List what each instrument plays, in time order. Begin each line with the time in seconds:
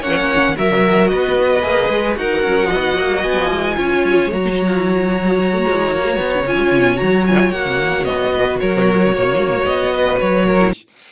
0.00 cello A#3, viola C#4, violin C#5 F#5
0.56 cello F#3, viola F#4, violin A#4 E5
1.07 cello B3, violin B4 D#5
1.61 cello A#3, viola G#4
1.89 cello G#3
2.15 cello D#4, viola F#4, violin A#4 F#5
2.42 cello C#4
2.68 cello B3, violin D#5
2.97 cello A#3
3.23 cello B3, violin G#5
3.50 cello G#3
3.75 cello C#4, viola F4, violin C#5
4.31 cello F#3, viola F#4, violin A#5
5.67 cello G#3
5.90 cello A#3
6.17 cello B3
6.46 cello C#4, viola F4, violin G#5
6.96 cello F#3, viola F#4, violin A#5
7.26 viola F4, violin G#5
7.51 cello A#3, viola F#4, violin F#5
8.04 cello B3, violin D#5
8.32 violin B4
8.59 cello F#3, violin A#4 C#5
9.12 cello A#3, violin C#5
9.65 cello B3, violin D#5
9.94 violin B4
10.19 cello F#3, violin C#5
10.46 violin A#4
10.60 viola E4